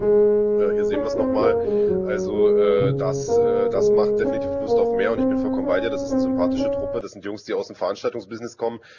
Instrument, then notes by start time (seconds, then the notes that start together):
tuba
0.00 G#3
0.92 C#4
1.17 C4
1.42 A#3
1.65 G#3
1.87 F#3
2.32 G#3
2.80 C#3
3.28 A#3
3.75 G#3
4.23 C#4
4.67 A#3
5.16 C4
5.62 C#4
6.09 C4
6.57 C#4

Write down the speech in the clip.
Äh, hier sehen wir es nochmal. Also das, das macht definitiv Lust auf mehr und ich bin vollkommen bei dir. Das ist eine sympathische Truppe. Das sind Jungs, die aus dem Veranstaltungsbusiness kommen,